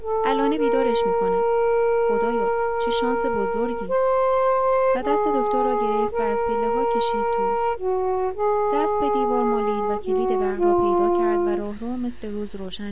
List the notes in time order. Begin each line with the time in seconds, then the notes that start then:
0.00 A4
0.55 A#4
3.88 C5
4.99 G#4
6.11 A#4
7.77 F#4
8.33 G#4
10.01 F#4
10.54 F4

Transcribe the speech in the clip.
الانه بیدارش می‌کنم. خدایا چه شانس بزرگی. و دست دکتر را گرفت و از پله ها کشید تو. دست به دیوار مالید و کلید برق را پیدا کرد و راهرو مثل روز روشن